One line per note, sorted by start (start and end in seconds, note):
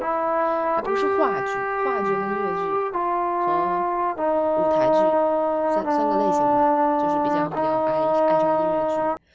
0.00 0.83 E4
0.85 2.93 G4
2.93 4.17 F4
4.17 5.83 D#4
5.83 7.50 D4
7.55 9.17 D#4